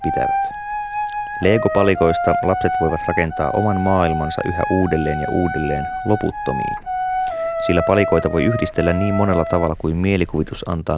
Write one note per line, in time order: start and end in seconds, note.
0.00 0.48 G5
0.48 1.42 G#5
1.42 1.91 D#5
1.93 2.41 F5
2.41 2.88 F#5
2.88 3.25 G#5
3.28 4.37 F#5
4.37 4.84 G#5
4.84 6.30 F#5
6.30 6.79 G#5
6.84 7.30 F#5
7.30 8.22 E5
8.22 8.71 D#5
8.74 9.72 E5